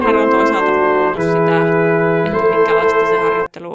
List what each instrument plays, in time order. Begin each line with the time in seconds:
0.00 tuba A3, trombone C4, horn E4, trumpet C5
0.57 trombone D4, horn F#4
1.14 tuba E3, trombone E4, horn G#4, trumpet B4
2.31 tuba A3, horn A4, trumpet C5